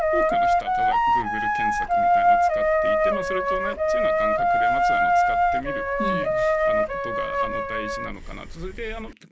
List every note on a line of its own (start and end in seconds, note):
0.00 0.29 D#5
0.29 0.61 F5
0.64 0.91 F#5
0.91 1.22 A#5
1.23 1.86 G#5
1.88 2.49 F5
2.49 3.11 D#5
3.11 3.74 C#5
3.77 4.37 D#5
4.37 5.62 F5
5.64 6.24 C#5
6.24 6.86 D#5
6.88 8.13 C#5